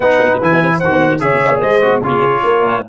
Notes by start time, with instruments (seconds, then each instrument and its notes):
0.00 tuba B3, trombone D#4, horn B4, trumpet F#5
0.41 tuba E3, trombone E4, trumpet G#5
0.78 tuba D#3, horn C5, trumpet F#5
0.84 trombone F#4
1.20 tuba C#3, trombone G#4, horn C#5, trumpet E5
1.61 tuba G#3, horn C5, trumpet D#5
1.81 trombone F#4
2.01 tuba C#3, trombone F4, horn G#4, trumpet C#5
2.43 tuba A#3, horn A#4